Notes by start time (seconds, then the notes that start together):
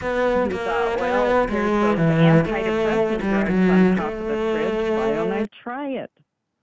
0.01 B3
0.51 A#3
0.98 B3
1.49 G#3
1.97 E3
2.45 A3
3.21 G3
3.47 F#3
3.98 A3